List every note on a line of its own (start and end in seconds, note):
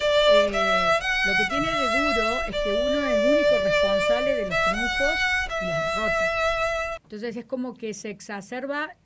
0.00 0.48 D5
0.53 1.00 E5
1.00 1.49 F#5
1.49 2.49 E5
2.52 4.50 D5
4.50 4.73 E5
4.73 5.48 F#5
5.49 6.97 E5